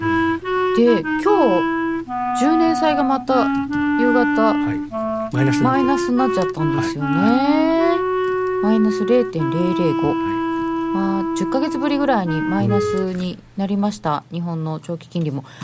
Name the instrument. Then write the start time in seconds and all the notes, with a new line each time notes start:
clarinet
0.00 E4
0.41 F#4
0.83 E4
1.01 D#4
1.23 E4
2.05 B3
3.26 C#4
3.67 D4
4.89 A3
5.32 D4
5.71 F4
6.13 F#4
6.54 E4
6.95 C#4
7.76 F#4
9.35 E4
12.22 D#4
12.65 G#4